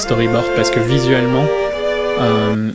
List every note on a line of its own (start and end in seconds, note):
0.00 0.85 A3
0.00 1.28 F4
0.00 0.87 C5
0.00 0.86 F5
0.87 1.71 A#3
0.87 1.72 A#4
0.87 2.55 D5
1.28 1.70 G4
1.71 2.55 B3
1.71 2.55 G#4
1.71 2.55 D5